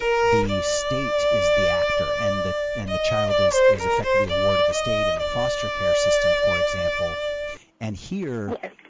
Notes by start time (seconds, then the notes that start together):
0.00 A#4
0.48 D5
2.87 D#5
3.30 D5
3.52 C5
3.79 A#4
4.03 C5
4.29 D5
4.71 D#5
5.19 D5